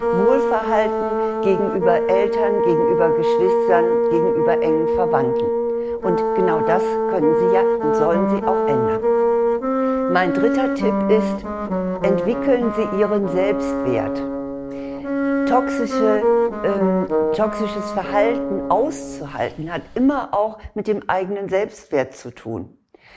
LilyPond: \new Staff \with { instrumentName = "bassoon" } { \time 4/4 \tempo 4 = 100 ais4 a2 ais4~ | ais1~ | ais2 a2 | ais4 a8 g8 a4 ais4 |
c'4 cis'4 g4 gis8 fis8 | f8 cis8 gis4 cis2~ | cis4 cis'4. c'8 ais8 gis8 | fis8 dis8 gis4 cis2 | }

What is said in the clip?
Wohlverhalten gegenüber Eltern, gegenüber Geschwistern, gegenüber engen Verwandten. Und genau das können Sie ja und sollen Sie auch ändern. Mein dritter Tipp ist, entwickeln Sie Ihren Selbstwert toxische, ähm, toxisches Verhalten auszuhalten, hat immer auch mit dem eigenen Selbstwert zu tun.